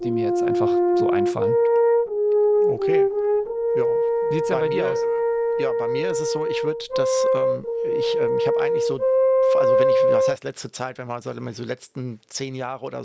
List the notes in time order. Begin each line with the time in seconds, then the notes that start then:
0.00 F4
1.37 A#4
2.06 G#4
2.77 G4
3.09 G#4
3.46 A#4
6.89 C5
7.63 A#4
8.98 C5